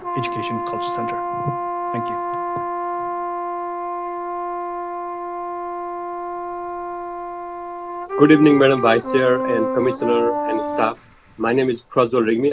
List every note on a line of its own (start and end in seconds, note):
0.00 8.09 F4
8.09 9.03 G4
9.03 9.98 C4
9.98 10.93 D4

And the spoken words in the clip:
Education Culture Center. Thank you. Good evening, Madam Vice Chair and Commissioner and staff. My name is Prajwal Regmi.